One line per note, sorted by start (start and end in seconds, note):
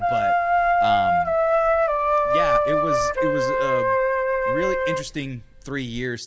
0.00 1.25 F5
1.25 1.87 E5
1.87 3.13 D5
3.15 5.05 C5